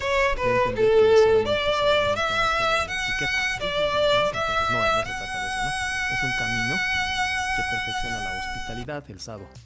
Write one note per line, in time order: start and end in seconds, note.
0.00 0.36 C#5
0.36 0.72 B4
0.76 1.45 A4
1.45 2.15 D5
2.15 2.87 E5
2.87 3.59 F#5
3.60 4.32 D5
4.33 5.05 E5
5.05 8.85 F#5